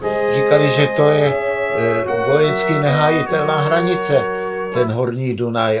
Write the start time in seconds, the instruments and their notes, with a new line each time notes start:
0.00 tuba G#3, trombone G#4, horn C5, trumpet D#5
1.23 tuba C#4, horn C#5, trumpet E5
2.05 tuba A#3, trombone F#4, trumpet F#5
2.43 tuba F#3, horn A#4, trumpet E5
2.85 tuba B3, horn B4, trumpet D#5
3.26 tuba F#3, horn A#4, trumpet C#5
4.74 trombone E4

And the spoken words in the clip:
Říkali, že to je e, vojensky nehájitelná hranice, ten horní Dunaj.